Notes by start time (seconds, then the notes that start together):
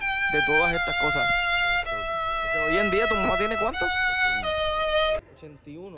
0.00 G5
0.73 F5
1.85 E5
3.73 F#5
4.42 D#5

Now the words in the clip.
de todas estas cosas. de todo. Porque hoy en día tu mamá tiene cuánto? 8-1. 81.